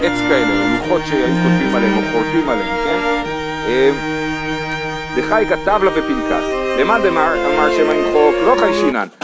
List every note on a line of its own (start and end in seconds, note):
0.00 0.82 A#2
0.00 0.81 D4
0.00 6.50 A#4
0.00 0.82 F5
0.81 1.24 D#3
0.81 2.84 D#4
0.81 2.45 G5
1.24 1.62 F3
1.62 2.03 G3
2.04 2.45 D#3
2.46 3.25 A#3
2.46 3.24 F5
2.86 3.27 D4
3.24 5.68 D#3
3.24 5.69 D#4
3.24 5.68 G5
5.69 6.51 D#4
5.69 7.31 G4
5.69 7.31 D#5
6.50 7.32 C4
6.50 8.53 C5
7.31 8.13 A3
7.31 8.92 F4
7.31 7.74 F5
7.74 8.14 D#5
8.13 8.53 A#3
8.13 8.92 C#5
8.53 8.92 G#3
8.53 8.74 A#4
8.75 8.92 G#4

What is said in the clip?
עץ כאלה, או לוחות שהיו כותבים עליהם או חורטים עליהם, כן? אמ, דחייק הטבלה ופנקס. למאן דאמר אמר שמא ימחוק לא חיישינן,